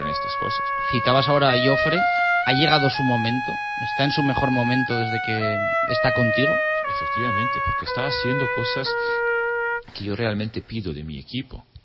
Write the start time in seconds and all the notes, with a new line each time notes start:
0.00 C#5
1.45 D#5
1.94 F5
2.43 F#5
2.93 G#5
4.90 F#5
5.40 E5
5.87 D#5
6.84 C#5
7.86 B4
8.85 A#4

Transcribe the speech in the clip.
en estas cosas. Citabas ahora a Joffre. ¿Ha llegado su momento? ¿Está en su mejor momento desde que está contigo? Efectivamente, porque está haciendo cosas que yo realmente pido de mi equipo,